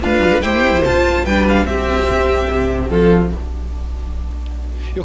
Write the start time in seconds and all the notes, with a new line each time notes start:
0.00 D4 F4 B4 F5
0.41 E4 G4 C5 G5
0.84 F4 A5
1.24 G3 D4 B4 G5
1.48 F5
1.64 C4 G4 E5
2.49 C3
2.88 F3 F4 A4